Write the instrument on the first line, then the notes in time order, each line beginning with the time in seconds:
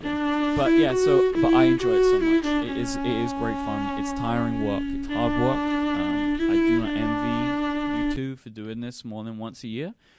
viola
0.03 D4
0.64 E4
0.89 F#4
1.34 E4
1.80 F#4
2.21 E4
2.43 D4
2.66 C#4
5.09 D4
6.39 E4
6.84 D4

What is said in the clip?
Yeah. But yeah, so but I enjoy it so much. It is it is great fun. It's tiring work. It's hard work. Um, I do not envy you two for doing this more than once a year.